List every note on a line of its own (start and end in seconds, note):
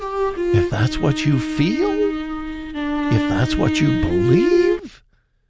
0.00 0.34 G4
0.36 0.70 F4
0.72 2.74 D#4
2.74 3.42 D4
3.42 4.09 D#4
4.09 4.77 F4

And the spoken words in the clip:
if that's what you feel, if that's what you believe,